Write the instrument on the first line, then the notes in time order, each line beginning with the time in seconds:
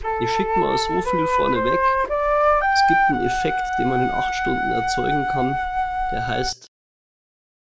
flute
0.03 A4
1.05 B4
1.54 C5
2.09 D5
2.61 G5
3.12 F#5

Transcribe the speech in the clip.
Ich schicke mal so viel vorne weg. Es gibt einen Effekt, den man in acht Stunden erzeugen kann, der heißt,